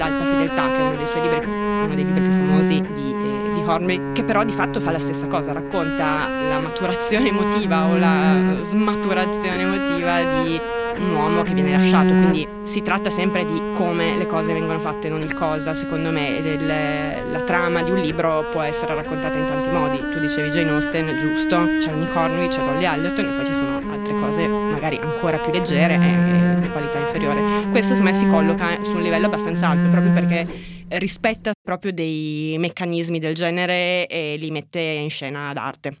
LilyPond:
\new Staff \with { instrumentName = "cello" } { \time 4/4 \tempo 4 = 63 cis'8 c'8 ais8 gis8 fis4 gis4 | cis2 cis'8 c'8 ais8 gis8 | fis4 gis4 cis'8 c'8 ais8 gis8 | fis4 gis2. |
cis'2 b4 ais4 | c'4 d'4 dis'4 c'4 | cis'4 gis4 ais4 f4 | ais8 gis8 g4 gis4 f4 | }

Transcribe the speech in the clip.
Alta Fedeltà, che è uno dei suoi libri, uno dei libri più famosi di, eh, di Hornby, che però di fatto fa la stessa cosa, racconta la maturazione emotiva o la smaturazione emotiva di un uomo che viene lasciato, quindi si tratta sempre di come le cose vengono fatte, non il cosa, secondo me, del, la trama di un libro può essere raccontata in tanti modi. Tu dicevi Jane Austen, giusto, c'è Nick Hornby, c'è Dolly Alderton e poi ci sono altre cose magari ancora più leggere e, e di qualità inferiore. Questo secondo me si colloca su un livello abbastanza alto proprio perché rispetta proprio dei meccanismi del genere e li mette in scena d'arte.